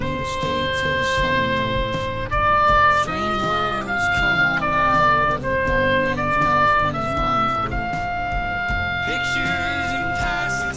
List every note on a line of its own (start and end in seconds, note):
0.00 2.29 C5
2.30 3.06 D5
3.06 3.83 D#5
3.86 4.60 F5
4.60 5.37 D5
5.42 6.16 C5
6.16 6.92 D5
6.92 7.69 E5
7.70 10.74 F5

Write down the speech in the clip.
me to stay till the sun rose strange words come on out of the bone man's mouth when his mind's broke. Pictures and passing